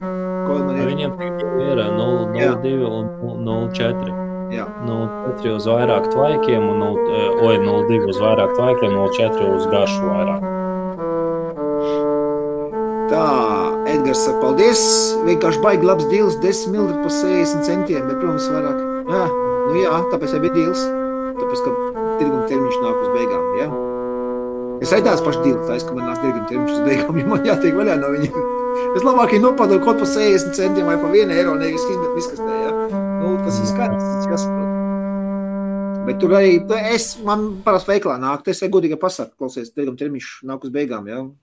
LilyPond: \new Staff \with { instrumentName = "bassoon" } { \time 4/4 \tempo 4 = 52 fis4 f2 fis4 | gis4 a4 ais4 b4 | a8 g8 fis8 e8 d4 a4~ | a2~ a8 d'4 c'8~ |
c'8 b4 c'4 b8 a8 b8~ | b8 b,4 e4 e'8 d'8 cis'8~ | cis'8 b4 cis'4 d'8 cis'8 b8 | a8 g2.~ g8 | }